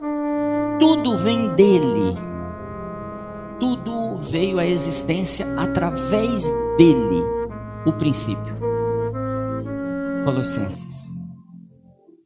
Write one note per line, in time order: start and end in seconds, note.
0.00 1.07 D4
1.07 1.59 C4
1.59 2.13 A#3
2.14 4.28 G#3
4.31 5.36 C#3
5.36 5.88 C#4
5.88 6.41 C4
6.41 7.48 A#3
7.48 8.55 G#3
8.60 9.11 A#3
9.11 9.63 C4
9.63 10.70 C#4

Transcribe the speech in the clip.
tudo vem dele. tudo veio à existência através dele, o princípio. Colossenses.